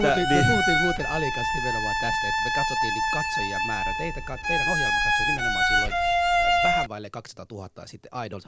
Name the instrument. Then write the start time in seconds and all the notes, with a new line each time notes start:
violin
0.00 F#5
0.99 A5
4.43 G#5
5.38 F#5
5.90 F5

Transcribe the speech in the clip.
Me puhuttiin, niin, me puhuttiin muuten Ali kanssa nimenomaan tästä, että me katsottiin niin katsojien määrä. Teitä, teidän ohjelma katsoi nimenomaan silloin äh, vähän vaille 200 000 sitten Idols.